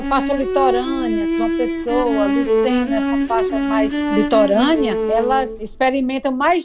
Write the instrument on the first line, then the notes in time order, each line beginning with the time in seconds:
viola
0.00 C#4
0.41 F#4
0.84 E4
1.88 D4
2.06 C#4
2.46 A3
2.67 B3
2.86 C#4
3.29 F#4
3.49 C#4
3.91 D4
4.31 C#4
4.53 B3
4.74 A3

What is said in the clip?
faixa litorânea, João Pessoa, Lucena, essa faixa mais litorânea, elas experimentam mais